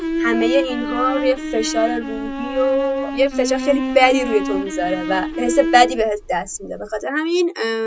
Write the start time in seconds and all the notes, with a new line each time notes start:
0.00 E4
0.67 D4
1.36 D#4
2.00 C#4
3.31 C4
3.98 C#4
4.66 D#4
5.33 E4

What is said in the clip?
همه اینها روی فشار روحی و یه فشار خیلی بدی روی تو می‌ذاره و حس بدی بهت دست میده. به خاطر همین